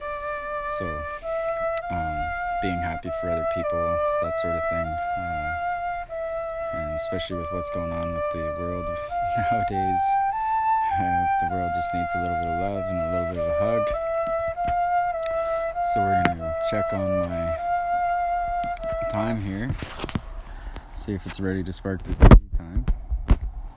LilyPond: \new Staff \with { instrumentName = "flute" } { \time 4/4 \tempo 4 = 99 d''2 e''4 f''4~ | f''4 e''4 d''4 e''4 | f''2 e''2 | d''2. f''4 |
g''4 a''4 g''4 f''4~ | f''4 e''4 d''4 e''4 | f''4 e''4 f''4 e''4 | d''8 e''8 f''2 e''4 | }